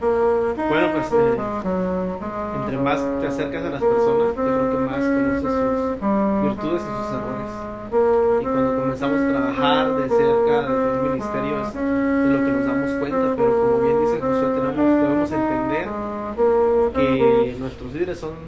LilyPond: \new Staff \with { instrumentName = "bassoon" } { \time 4/4 \tempo 4 = 110 ais4 dis'4 ais8 gis8 fis4 | gis4 cis2 ais4 | c'4 cis'4 c'4 g4 | gis2~ gis8 ais4 c'8~ |
c'8 cis'4 c'4 ais4 c'8~ | c'8 gis4 cis'2~ cis'8 | c'8 ais4. c'4 d'4 | dis'4 gis4 ais4 c'8 ais8 | }